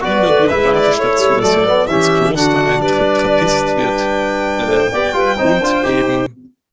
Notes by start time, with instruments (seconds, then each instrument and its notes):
0.00 tuba B3, trombone F#4, clarinet B4, violin D5
0.27 tuba A3
0.48 tuba G#3, trombone E4, violin E5
0.74 violin D5
0.96 tuba A3, clarinet A4, violin C#5
1.18 tuba G3
1.41 tuba F#3, trombone A3, violin D5
1.65 trombone B3
1.87 tuba E3, trombone C#4, clarinet G4, violin E5
2.34 tuba D3, trombone D4, clarinet F#4, violin F#5
2.79 tuba G3, clarinet B4, violin D5
3.77 violin G5
4.66 tuba A3, clarinet C5
4.91 tuba B3, trombone G4, clarinet D5
5.12 tuba G3, trombone F4, clarinet B4
5.37 tuba C4, trombone D#4, clarinet C5
5.60 tuba D4, trombone F4
5.83 tuba D#4, trombone G4